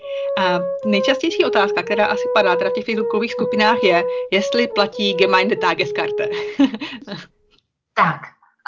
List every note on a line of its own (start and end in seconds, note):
0.00 0.80 C#5
0.80 1.21 C5
1.25 1.82 G#4
1.82 2.02 A#4
2.02 2.84 B4
2.87 3.27 A#4
3.27 4.30 B4
4.32 4.69 C#5
4.69 4.90 A4
4.93 5.53 B4
5.53 5.74 A4
5.75 6.57 G#4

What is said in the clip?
A nejčastější otázka, která asi padá teda v těch facebookových skupinách je, jestli platí Gemeinde Tageskarte. tak,